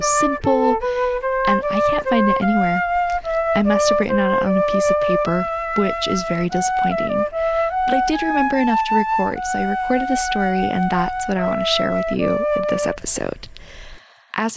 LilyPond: \new Staff \with { instrumentName = "flute" } { \time 4/4 \tempo 4 = 148 d''4 a'4 b'4 c''4 | d''4 c''4 f''2 | e''4 d''4 c''4 d''4~ | d''4 e''2. |
fis''4 e''8 d''8 e''4 fis''4 | gis''4 a''2 fis''4~ | fis''1 | e''2 d''2 | }